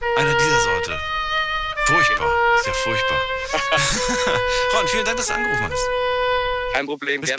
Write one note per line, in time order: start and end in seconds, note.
0.01 0.88 A#4
0.88 1.76 D#5
1.76 2.19 D5
2.20 2.63 A#4
2.63 3.48 C5
3.48 3.92 C#5
3.96 5.27 B4
5.27 5.70 G#4
5.70 6.79 B4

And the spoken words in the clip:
Einer dieser Sorte. Furchtbar. Ist ja furchtbar. Ron, vielen Dank, dass du angerufen hast. Kein Problem, Bis gerne.